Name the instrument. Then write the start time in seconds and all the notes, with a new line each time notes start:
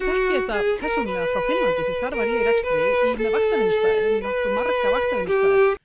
violin
0.00 F#4
0.52 G#4
0.81 A#4
1.05 B4
2.12 A#4
2.63 B4
3.17 A4
4.21 B4
5.26 G4